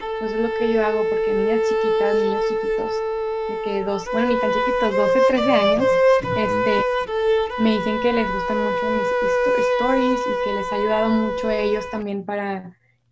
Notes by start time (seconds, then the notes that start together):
0.00 A4
4.05 B4
4.91 C5
5.36 D5
5.79 C5
6.23 B4
7.06 A4
7.49 B4